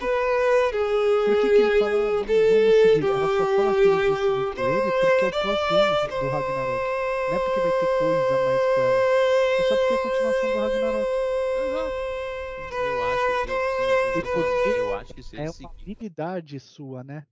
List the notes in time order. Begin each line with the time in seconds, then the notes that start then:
0.00 B4
0.72 G#4
2.27 A4
3.01 G4
4.56 C5
5.32 D5
6.10 C5
12.70 B4
13.47 C5
14.24 B4